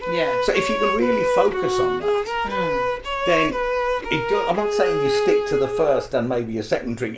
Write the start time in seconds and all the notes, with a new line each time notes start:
0.00 B4
0.53 C#5
1.01 B4
1.52 F#4
2.01 G#4
2.26 A#4
2.49 B4
3.04 C#5
3.52 B4
4.04 A#4
4.55 G#4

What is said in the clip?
Yeah. So if you can really focus on that, mm. then it do, I'm not saying you stick to the first and maybe a second drink